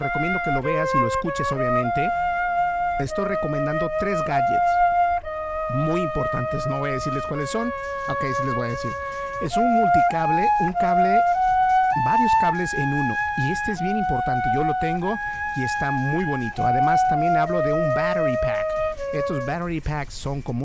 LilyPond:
\new Staff \with { instrumentName = "flute" } { \time 4/4 \tempo 4 = 98 f''4 c''4 cis''8 dis''8 f''4~ | f''4 dis''2 f''4~ | f''8 dis''2.~ dis''8 | cis''2.~ cis''8 f''8~ |
f''8 gis''4 f''4 fis''4 a''8~ | a''8 gis''2 fis''4.~ | fis''8 gis''2~ gis''8 fis''4 | f''8 dis''2~ dis''8 cis''4 | }